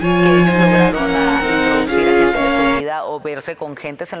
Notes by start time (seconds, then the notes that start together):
0.00 F3 F4 C#5 G#5
0.46 D#4 C5
0.91 A#3 C#4 A#4 F#5
1.39 C4 D#4
1.86 C#4 F4 G#4 F5
2.35 A#3 C#4 C#5